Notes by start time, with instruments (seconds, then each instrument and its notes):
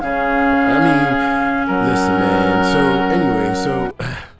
0.00 bassoon C#3, clarinet C#4, oboe G#4, flute F5
1.66 bassoon F#3, oboe A#4, flute F#5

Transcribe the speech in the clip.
I mean, listen, man. So anyway, so